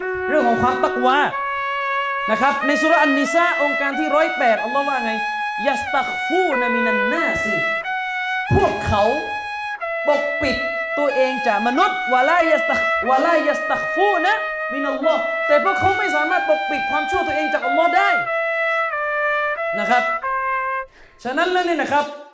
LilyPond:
\new Staff \with { instrumentName = "trumpet" } { \time 4/4 \tempo 4 = 92 fis'2 cis''2 | dis''4 e''4 fis''4 gis''4~ | gis''4 fis''4 b'4 e''4 | fis''4 gis''2 e''4~ |
e''4 gis''4 fis''4 e''4 | dis''2. e''4 | fis''4 g''2 f''4 | e''4 d''4 e''4 c''4 | }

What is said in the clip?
เรื่องของความตักวานะครับในสุราะห์อันนิซาองค์การที่ร้อยแปดอัลลอฮ์ว่าไง يستخفون من الناس พวกเขาปกปิด ตัวเองจากมนุษย์ولا يستخ ولا يستخفون من اللهแต่พวกเขาไม่สามารถปกปิดความชั่วตัวเองจากอัลลอฮ์ได้ นะครับฉะนั้นแล้วเนี่ยนะครับ